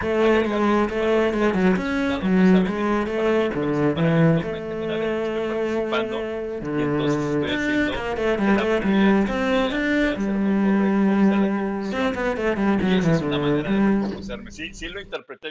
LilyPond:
\new Staff \with { instrumentName = "cello" } { \time 4/4 \tempo 4 = 136 a4 gis4 a4 gis8 fis8 | cis'4 fis4 gis4 a4 | d4 e4 a2~ | a2. d4~ |
d4 d'4 ais8 a8 g8 a8 | g4 c'4 d'4 g4~ | g2. c'8 b8 | a8 g8 fis8 e8 d4 g4 | }